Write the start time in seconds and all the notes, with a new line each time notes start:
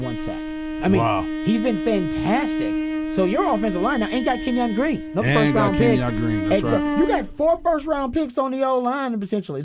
0.00 D#4
5.41 D4
6.07 D#4
6.64 D4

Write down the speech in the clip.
one sack. I mean, Wow. he's been fantastic. So your offensive line now ain't got Kenyon Green, no first got round pick. Kenyon Green, that's And, uh, right. You got four first round picks on the O line, essentially.